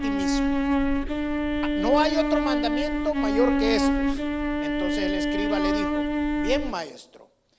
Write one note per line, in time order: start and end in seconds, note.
0.00 1.03 C#4
1.08 3.13 D4
3.13 4.16 C#4
4.16 6.72 D4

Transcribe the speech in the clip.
ti mismo. No hay otro mandamiento mayor que estos. Entonces el escriba le dijo, bien maestro,